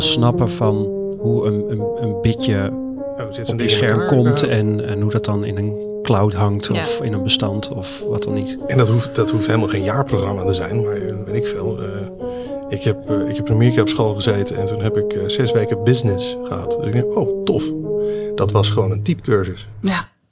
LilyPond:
\new Staff \with { instrumentName = "tuba" } { \time 4/4 \tempo 4 = 101 dis8 f8 g4 gis4 ais4 | c'4 cis'4 gis2~ | gis2.~ gis8 ais8 | c'8 cis'4 gis8 c'8 cis'4 dis'8~ |
dis'8 cis'8 b8 ais8 gis8 fis8 gis8 fis8~ | fis8 b8 cis'4 d'4 dis'8 cis'8 | b8 ais8 gis4 ais4 b4 | ais8 gis8 g8 dis8 gis4 gis,4 | }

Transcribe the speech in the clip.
snappen van hoe een, een, een bitje oh, zit op je scherm komt. En, en hoe dat dan in een cloud hangt of in een bestand of wat dan niet. En dat hoeft, dat hoeft helemaal geen jaarprogramma te zijn. Maar weet ik veel... Uh, ik heb, uh, ik heb in Amerika op school gezeten en toen heb ik uh, zes weken business gehad. Dus ik denk, oh tof. Dat was gewoon een typecursus. Ja.